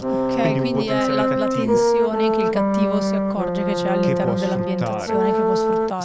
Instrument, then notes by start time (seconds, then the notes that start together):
bassoon
0.00 C3
0.86 C4
1.66 A#3
2.11 A3
2.53 G3
3.35 F3
5.06 A3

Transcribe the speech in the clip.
Ok, quindi, quindi è la, la, tensione che il cattivo si accorge che c'è all'interno che dell'ambientazione che può sfruttare.